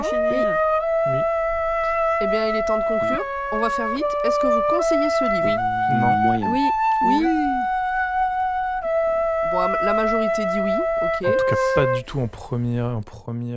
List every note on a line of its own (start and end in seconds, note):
0.00 0.79 D#5
0.79 3.17 E5
3.17 3.97 C#5
3.99 4.78 D5
4.78 5.57 E5
5.57 6.37 F#5
6.40 7.20 A5
7.22 8.81 F#5
8.81 11.21 E5
11.22 12.02 C5